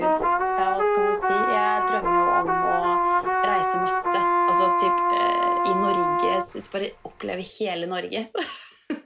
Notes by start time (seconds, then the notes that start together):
0.00 D#4
0.22 F4
0.40 F#4
0.78 G#4
1.22 F#4
2.04 F4
2.47 F#4
2.83 F4
3.24 F#4
4.04 F4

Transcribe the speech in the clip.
Gud. Ja, hva skal man si? Jeg drømmer jo om å reise masse. Altså typ eh, i Norge. Bare oppleve hele Norge.